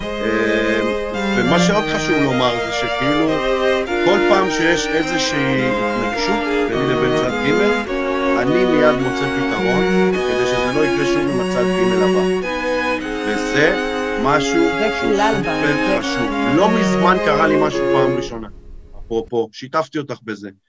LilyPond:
<<
  \new Staff \with { instrumentName = "violin" } { \time 4/4 \tempo 4 = 105 dis''2 f''4 g''4 | f''4.~ f''16 dis''4 f''4 g''16~ | g''4.~ g''16 f''2 dis''16~ | dis''8. f''4 cis''4 dis''4 fis''16~ |
fis''4.~ fis''16 gis''2 ais''16~ | ais''4.~ ais''16 gis''4 fis''4~ fis''16~ | fis''4 f''4. fis''8 gis''4 | fis''8 f''8 dis''2 cis''4 | }
  \new Staff \with { instrumentName = "violin" } { \time 4/4 c''2~ c''8 d''8 dis''4~ | dis''8. d''4 c''4 ais'4~ ais'16~ | ais'8. c''2 ais'8 gis'8 fis'16~ | fis'8. gis'4 fis'2~ fis'16~ |
fis'8. ais'4 dis''4 cis''4~ cis''16~ | cis''4.~ cis''16 b'4 gis'4~ gis'16~ | gis'1 | cis''2 c''4 gis'4 | }
  \new Staff \with { instrumentName = "viola" } { \time 4/4 gis'2. ais'4~ | ais'4~ ais'16 gis'8 g'4 f'4 dis'16~ | dis'2~ dis'8. d'4 ais16~ | ais8. b4 cis'4 b4 cis'16~ |
cis'8. fis'2 f'4 fis'16~ | fis'4.~ fis'16 dis'2~ dis'16~ | dis'4 cis'2 dis'4 | cis'4 ais'4 gis'8 fis'8 f'4 | }
  \new Staff \with { instrumentName = "cello" } { \time 4/4 gis2 g8 f8 dis4 | ais4.~ ais16 c'4 d'4 dis'16~ | dis'16 d'8 c'8 ais8 gis4 ais4 dis16~ | dis8. gis4 ais4 b4 ais16~ |
ais8. fis4 b4 cis'4 fis16~ | fis4.~ fis16 b4 c'4~ c'16~ | c'4 cis'2 c'4 | ais8 gis8 fis4 gis4 cis4 | }
>>